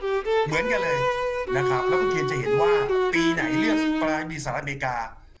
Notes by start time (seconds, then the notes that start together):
0.00 G4
0.24 A4
0.50 B4
1.46 F#4
2.44 G#4
2.89 F#4
3.14 E4
3.39 D#4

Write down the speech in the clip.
เหมือนกันเลยนะครับ แล้วคุณเคนจะเห็นว่าปีไหนเลือกประธานาธิบดีสหรัฐอเมริกา